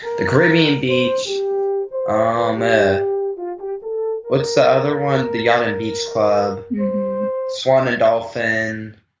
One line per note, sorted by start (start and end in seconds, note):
0.02 0.86 A#4
0.87 1.25 C5
1.25 1.88 G4
1.91 2.33 C5
2.35 2.55 B4
2.55 3.37 G4
3.37 3.58 F4
3.59 3.80 G4
3.82 4.23 A4
4.23 6.77 A#4
6.77 7.61 C5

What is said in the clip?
the Caribbean Beach. Um, uh, what's the other one? The Yacht and Beach Club, hmm Swan and Dolphin.